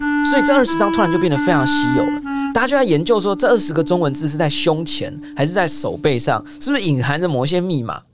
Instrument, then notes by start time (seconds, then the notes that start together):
clarinet
0.00 D4
0.65 E4
1.31 D4
2.21 C#4
2.53 D4